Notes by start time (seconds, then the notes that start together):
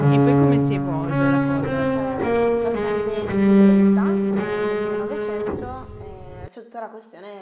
0.00 C#3
1.09 C#4
1.65 C4
2.23 A#3
2.74 G#3
3.29 G3
4.38 G#3